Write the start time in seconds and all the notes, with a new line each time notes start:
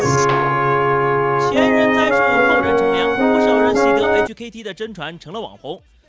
0.00 C#3 F4 G#4 C#5
1.52 C4 D#4 D#5
2.05 C#4 F5
2.35 B3
2.62 A#3 A#4 F#5
3.17 C4 D#4 G#4
3.73 C#4 F5
4.00 D#4 F#5